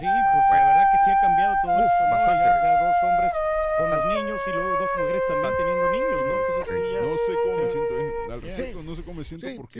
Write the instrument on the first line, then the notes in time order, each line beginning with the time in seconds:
flute
0.00 G5
1.66 F5
3.32 D#5
4.15 C#5
4.97 C5
6.66 A#4